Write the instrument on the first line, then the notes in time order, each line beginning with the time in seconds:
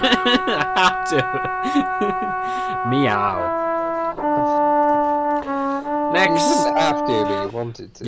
trombone
0.00 F#4
3.32 E4
4.21 D4
5.44 C#4
5.82 D4